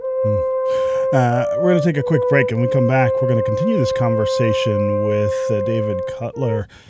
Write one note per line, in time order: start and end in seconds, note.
0.00 1.26 C5
1.27 1.90 D5
1.92 2.53 B4
2.53 6.32 C5
6.33 6.62 A#4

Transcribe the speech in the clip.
Hmm. Uh, we're going to take a quick break and we come back. We're going to continue this conversation with uh, David Cutler